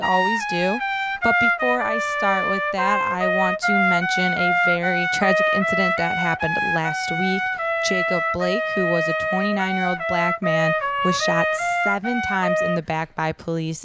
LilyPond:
\new Staff \with { instrumentName = "trumpet" } { \time 4/4 \tempo 4 = 150 ais''4 gis''4 g''4 f''4 | dis''8 d''2~ d''8 c''4 | dis''4 f''4 fis''4 f''4 | fis''4 dis''4 e''4 fis''4 |
gis''4 fis''2 e''4~ | e''4 dis''2. | fis''4 e''4 dis''4 cis''4 | dis''4 f''4 fis''4 dis''4 | }